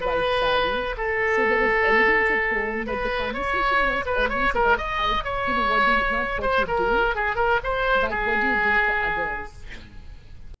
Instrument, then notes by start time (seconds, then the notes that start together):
oboe
0.00 B4
0.97 A4
2.86 B4
3.33 C#5
4.05 B4
4.29 C#5
4.54 A#4
4.77 D#5
5.24 C#5
6.41 C5
6.67 A#4
7.15 G#4
7.35 A#4
7.63 C5
8.09 G#4